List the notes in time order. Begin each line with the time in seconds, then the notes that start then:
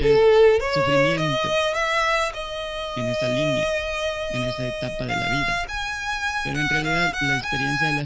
0.02 A4
0.60 C#5
1.17 D#5
1.74 E5
2.33 D#5
5.08 F5
5.68 G#5
6.54 F#5
6.83 F5
7.13 F#5
7.42 G#5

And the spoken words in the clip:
es sufrimiento en esa línea, en esa etapa de la vida. Pero en realidad la experiencia de la